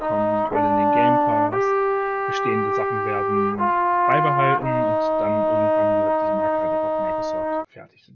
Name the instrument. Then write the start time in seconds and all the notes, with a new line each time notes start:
trombone
0.00 D#4
0.53 D4
1.51 G4
3.58 F4
4.60 D#4